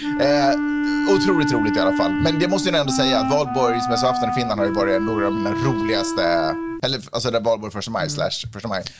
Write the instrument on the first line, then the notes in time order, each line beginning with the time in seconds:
clarinet
0.00 D4
2.82 C4
3.41 B3
4.54 E4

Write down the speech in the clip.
Eh, otroligt roligt i alla fall. Men det måste jag ändå säga att valborgsmässoafton i Finland har ju varit några av mina roligaste, eller alltså där valborg första maj slash första maj,